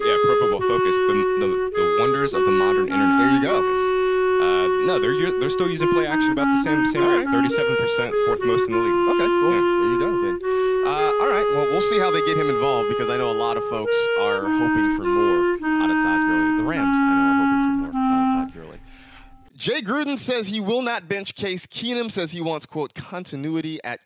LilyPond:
\new Staff \with { instrumentName = "clarinet" } { \time 4/4 \tempo 4 = 104 gis'4 fis'2 gis'4 | fis'4 cis'4 fis'2~ | fis'2 f'8 dis'8 cis'8 dis'8 | f'8 cis'8 ais'4 gis'8 fis'8 f'4~ |
f'2 fis'4 gis'4~ | gis'1 | ais'4 dis'4 f'4 dis'4~ | dis'4 cis'2 c'4 | }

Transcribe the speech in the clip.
Yeah, Pro Football Focus, the the, the wonders of the modern internet. There you go. Focus. Uh, no, they're they're still using play action about the same same All rate, thirty-seven percent, fourth most in the league. Okay, well, Yeah. there you go then. Uh, all right, well, we'll see how they get him involved because I know a lot of folks are hoping for more out of Todd Gurley. The Rams, I know, are hoping for more out of Todd Gurley. Jay Gruden says he will not bench Case Keenum, says he wants, quote, continuity at